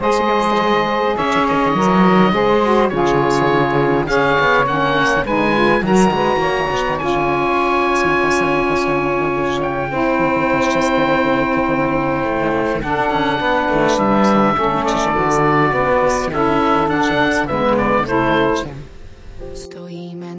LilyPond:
<<
  \new Staff \with { instrumentName = "oboe" } { \time 4/4 \tempo 4 = 103 dis''2 e''8 dis''4.~ | dis''4 cis''2 f''4 | fis''4 gis''4 ais''2 | gis''1~ |
gis''8 g''2.~ g''8~ | g''2 fis''2 | e''4. d''2~ d''8 | e''4 fis''4 e''8 d''8 c''4 | }
  \new Staff \with { instrumentName = "saxophone" } { \time 4/4 c''2 cis''2 | c''4 gis'2 cis''4~ | cis''4 b'4 ais'8 b'8 cis''4~ | cis''1~ |
cis''4 c''2.~ | c''2 a'4 b'4~ | b'4 a'2 b'4 | a'2 b'4 a'4 | }
  \new Staff \with { instrumentName = "saxophone" } { \time 4/4 gis'2. ais'4 | gis'8 fis'8 f'2 gis'4 | cis'4 dis'8 f'8 fis'2 | f'1~ |
f'4 e'2.~ | e'2 d'2~ | d'4 cis'4 fis'2 | e'4 d'4 b4 e'4 | }
  \new Staff \with { instrumentName = "cello" } { \time 4/4 gis2 cis'4 fis4 | gis4 cis2 cis'8 b8 | ais4 gis4 fis8 gis8 ais8 b8 | cis'1~ |
cis'4 c'2.~ | c'4 a4 d'8 cis'8 b8 a8 | g4 a4 d4 b4 | cis'4 d'4 gis4 a4 | }
>>